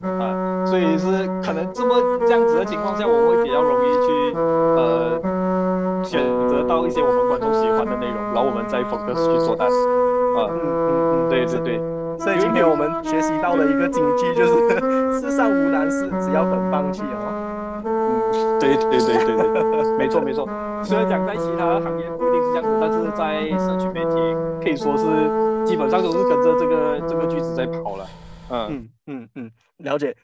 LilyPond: \new Staff \with { instrumentName = "bassoon" } { \time 4/4 \tempo 4 = 69 fis2 b8 ais8 gis8 ais8 | b4 e4 fis4 b,4 | b8 a8 gis4. e8 b4 | e2 e'4 dis'8 cis'8 |
b8 ais8 c'8 cis'4 fis4 gis8~ | gis8 a2. gis8 | fis8 e4 b8 a8 gis8 fis8 e8~ | e8 a4. b4 e4 | }